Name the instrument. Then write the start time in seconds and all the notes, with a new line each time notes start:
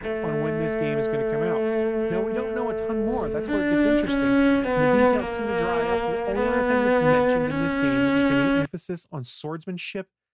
cello
0.03 A3
3.48 D4
4.06 C#4
4.64 B3
5.20 A#3
6.35 B3
7.50 C#4